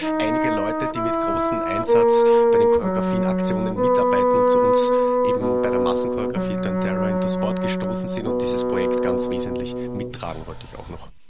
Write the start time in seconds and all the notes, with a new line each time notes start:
0.00 D#4
0.94 E4
1.86 A#3
2.81 F#3
3.75 B3
5.38 B2
6.34 F#3
8.21 B2